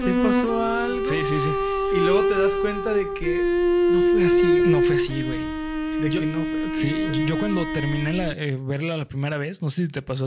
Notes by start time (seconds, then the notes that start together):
0.00 B3
0.47 G4
3.22 F4
5.09 D#4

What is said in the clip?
¿Te pasó algo? Sí, sí, sí. Y luego te das cuenta de que no fue así, güey. No fue así, güey. De que no fue así. Sí, yo cuando terminé la, eh, verla la primera vez, no sé si te pasó